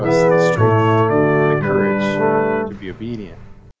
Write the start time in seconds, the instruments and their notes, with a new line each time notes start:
0.00 tuba E3, trombone B3, horn G#4, trumpet E5
0.30 trumpet D5
0.56 tuba A2, trombone A3, horn E4, trumpet C#5
1.09 tuba D3, horn F#4, trumpet D5
1.59 trombone G3, tuba G3, horn D4, trumpet B4
2.17 trombone A3